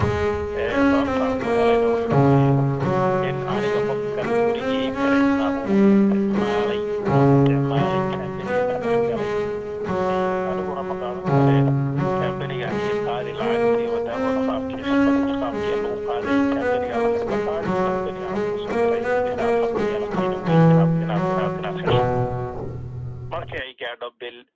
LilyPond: \new Staff \with { instrumentName = "double bass" } { \time 4/4 \tempo 4 = 85 gis4 cis'8 c'8 ais4 cis4 | fis4 gis4 ais8 c'8 cis'4 | g4 gis4 cis4 fis4 | b8 ais8 gis4 fis2 |
cis4 fis4 gis4 ais4 | c'4 cis'4 gis4 cis'8 b8 | ais8 gis8 fis4 gis8 ais8 b8 ais8 | gis8 fis8 e4 fis4 b,4 | }